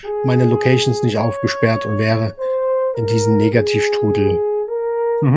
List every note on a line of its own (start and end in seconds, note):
0.03 1.16 G#4
1.16 2.33 C#5
2.37 2.94 C5
2.94 3.52 A#4
3.52 4.67 G#4
4.67 5.26 A#4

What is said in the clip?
meine Locations nicht aufgesperrt und wäre in diesen Negativstrudel mhm.